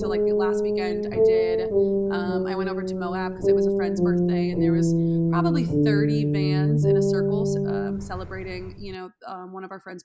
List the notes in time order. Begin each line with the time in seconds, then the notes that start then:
0.00 G#3
1.14 A3
1.70 G3
2.26 F#3
3.42 G3
3.96 F3
4.55 E3
5.69 D3
6.81 G3